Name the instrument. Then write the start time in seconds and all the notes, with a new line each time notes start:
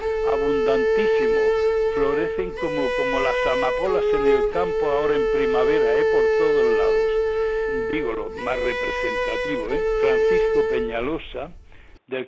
viola
0.00 A4
2.57 B4
3.86 G#4
4.52 A4
8.37 B4
9.69 A4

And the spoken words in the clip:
abundantísimo. Florecen como, como las amapolas en el campo ahora en primavera, ¿eh? por todos lados digo lo más representativo, ¿eh? Francisco Peñalosa, del